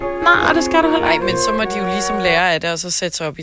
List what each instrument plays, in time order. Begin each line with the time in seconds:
0.00 tuba C#4, viola F4, flute G#4 C#5
0.41 tuba C4
0.81 tuba A#3, flute A#4
1.20 flute C5
1.60 tuba F#3, viola A#4, flute C#5 F#5